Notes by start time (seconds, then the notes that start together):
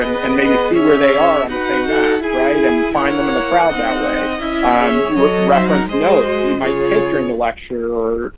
0.00 B3 G#4 B4 D#5
0.73 C#4 C#5 E5
1.47 D#4 F#4 B4 F#5
1.87 A4
2.20 E4 G#4 G#5
2.94 A#3 C#5 F#5
3.69 C4 D#4 D#5
4.38 C#4 E4 E5
4.77 G#4 C#5
5.15 F#3 A4 D#5
5.52 D#4 C5 E5
5.67 A#4 F#5
5.86 G#3 G#4 C5 D#5
6.22 F#4
6.59 C#3 F4 G#4 C#5